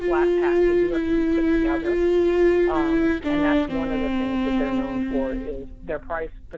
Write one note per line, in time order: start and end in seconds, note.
0.00 0.92 F4
0.92 1.84 E4
1.84 2.74 F4
2.74 3.20 E4
3.23 3.68 D4
3.68 5.53 C4